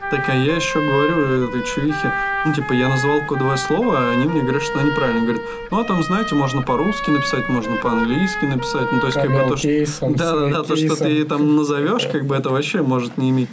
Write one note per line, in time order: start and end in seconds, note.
0.00 0.46 G4
0.46 1.40 C5
1.40 1.87 B4
1.88 2.59 G4
2.59 3.30 G#4
3.32 3.80 G4
3.81 4.27 C5
4.27 5.69 A#4
5.70 6.66 D#5
6.67 7.61 C#5
7.61 7.84 C5
7.84 8.07 A#4
8.08 8.55 G#4
8.57 9.27 A#4
9.27 9.51 C5